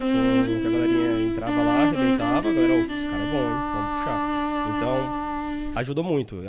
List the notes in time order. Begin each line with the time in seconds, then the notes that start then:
0.00 C4
0.47 E4
1.46 D4
1.94 C4
2.20 D4
2.43 E4
2.88 D4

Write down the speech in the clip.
Com que a galerinha entrava lá, arrebentava, a galera, ô, esse cara é bom, hein? Vamos puxar. Então, ajudou muito.